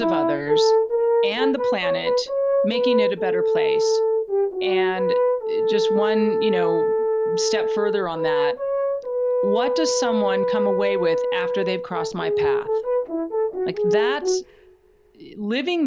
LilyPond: \new Staff \with { instrumentName = "horn" } { \time 4/4 \tempo 4 = 133 e'4 a'4 ais'4 a'8 b'8 | cis''8 b'8 cis''4 b'4 a'4~ | a'4. g'8 fis'4 b'4 | a'1~ |
a'2 b'4 cis''4 | b'1~ | b'2~ b'8 a'8 gis'4 | a'8 b'8 e'8 a'8 fis'8 gis'4 fis'8 | }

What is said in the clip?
of others and the planet making it a better place. And eh, just one, you know, step further on that, what does someone come away with after they've crossed my path? Like that, living